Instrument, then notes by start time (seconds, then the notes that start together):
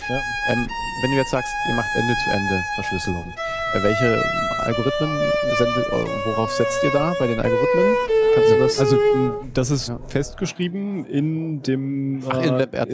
violin
0.00 G#5
0.69 A#5
1.35 G#5
3.36 E5
4.70 D5
6.05 C#5
7.43 B4
8.07 A4
8.75 G#4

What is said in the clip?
Ja. Ähm, wenn du jetzt sagst, ihr macht Ende-zu-Ende-Verschlüsselung, äh, welche Algorithmen sendet, worauf setzt ihr da bei den Algorithmen? Kannst ja. du das? Also das ist festgeschrieben in dem Ach, in WebRTC.